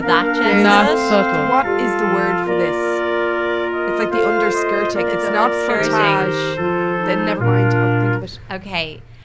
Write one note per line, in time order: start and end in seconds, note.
0.00 0.83 A#3
0.00 0.82 D4
0.00 0.81 A#4
0.00 2.47 F5
0.81 1.64 A3
0.81 1.62 C4
0.81 1.63 C5
1.62 2.05 G3
1.62 5.73 F4
1.62 2.45 A4
2.05 2.46 F3
2.46 4.10 A#3
2.46 4.10 A#4
2.46 3.70 D5
3.71 4.11 D#5
4.11 4.93 A3
4.11 4.93 C5
4.11 4.52 F5
4.53 4.93 D#5
4.93 5.76 A#3
4.93 6.56 A#4
4.93 5.76 D5
5.74 6.58 D#3
5.74 6.56 G4
5.74 7.41 C5
6.56 7.39 F3
6.56 6.97 F4
6.56 7.38 A4
6.97 7.38 D#4
7.39 8.21 A#2
7.39 8.23 D4
7.39 8.22 F4
7.39 8.23 A#4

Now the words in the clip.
that chestnut. Not subtle. What is the word for this? It's like the underskirting. It's, It's not upskirting. frottage. Then never mind. I'll think of it. Okay,